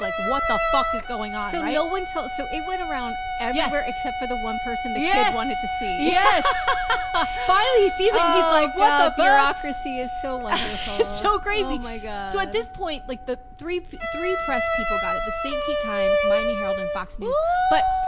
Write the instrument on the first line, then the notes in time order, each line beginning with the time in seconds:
violin
0.00 E5
1.04 F#5
14.00 E5
15.50 D5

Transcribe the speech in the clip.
like, "What the fuck is going on?" so right? no one told. So it went around everywhere Yes. except for the one person the Yes. kid wanted to see. Yes. Finally, he sees it. and he's Oh, like, "What God, the fuck?" bureaucracy is so wonderful. It's so crazy. Oh my god. So at this point, like the three three press people got it: the St. Pete Times, Miami Herald, and Fox News. But